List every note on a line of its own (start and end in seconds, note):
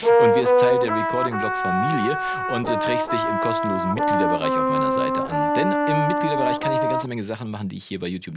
0.02 0.43 A#3
0.43 0.87 B3
0.87 1.31 E4
1.31 2.64 F#4
2.66 3.08 D#4
3.08 3.96 E4
3.97 4.40 D4
4.40 5.29 C4
5.29 6.60 D4
6.60 7.04 D#4